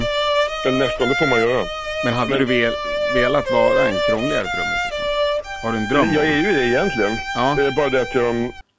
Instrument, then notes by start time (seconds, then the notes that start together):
violin
0.00 D5
0.48 D#5
1.00 F5
1.46 D#5
2.46 D5
3.44 C5
3.91 D5
4.18 D#5
4.43 F5
4.90 D5
5.44 G5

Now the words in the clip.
sätt. Men nästan, det får man göra. Men hade men, du vel, velat vara en krångligare trummis liksom? Har du en dröm? Jag är ju det egentligen. Ja. Det är bara det att jag,